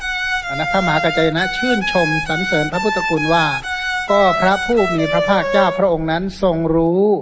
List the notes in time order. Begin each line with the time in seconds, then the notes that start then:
0.00 F#5
0.42 F5
1.37 F#5
1.81 G#5
2.25 F#5
2.73 A5
3.16 G#5
3.63 F#5
4.07 E5
4.51 F#5
4.76 E5
4.98 D5
5.40 C#5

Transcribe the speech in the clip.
อันนะพระมหากัจจยนะ ชื่นชมสรรเสริญพระพุทธคุณว่าก็พระผู้มีพระภาคเจ้าพระองค์นั้นทรงรู้